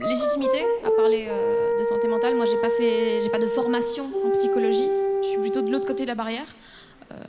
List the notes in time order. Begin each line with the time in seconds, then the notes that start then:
0.00 D#5
0.19 D5
0.40 C5
0.60 A#4
0.83 A4
1.26 A#4
4.10 G4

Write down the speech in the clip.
légitimité à parler euh, de santé mentale. Moi, j'ai pas fait, j'ai pas de formation en psychologie. Je suis plutôt de l'autre côté de la barrière, euh,